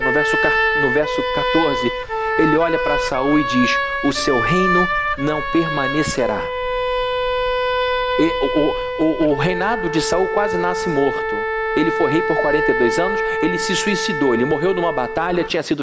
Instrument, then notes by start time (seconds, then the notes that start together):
oboe
0.00 A4
1.02 B4
2.08 A4
2.59 B4
3.13 C#5
4.14 D5
5.17 C#5
6.18 B4
9.29 A4